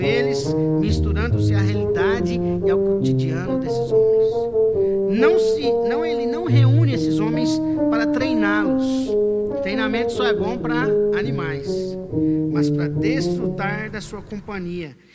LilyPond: \new Staff \with { instrumentName = "tuba" } { \time 4/4 \tempo 4 = 139 cis4 dis4 dis,4 gis,4 | gis8 g8 f4 g4 c4 | c'8 ais8 a4 ais8 a8 g4 | a4 ais2 ais,4 |
dis4 dis'4 d'4 dis'4 | c'4 gis4 cis'8 c'8 ais8 gis8 | fis8 dis8 gis4 cis4 fis4 | dis4 d4 dis8 f8 fis4 | }